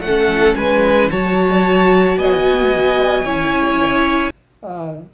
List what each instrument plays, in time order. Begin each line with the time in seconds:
0.00 cello A3, viola C#4, violin A4 F#5
0.55 cello G#3, violin B4 G#5
1.10 cello F#3, viola F#4, violin C#5 A5
2.17 cello B3, violin D#5 G#5
3.24 cello C#4, viola E4, violin C#5